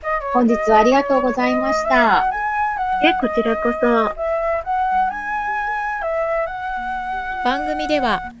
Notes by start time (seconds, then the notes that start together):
0.02 D#5
0.20 C#5
0.47 D#5
0.91 C#5
1.38 D#5
1.84 E5
2.08 F#5
2.31 G#5
2.77 F#5
3.21 D#5
4.16 E5
4.64 F#5
5.09 G#5
6.02 E5
6.46 F#5